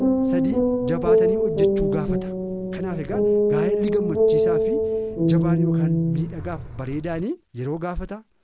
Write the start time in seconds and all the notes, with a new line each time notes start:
0.00 C4
0.52 B3
1.03 A3
1.55 G3
2.07 F#3
3.12 G#3
4.14 A3
5.16 E3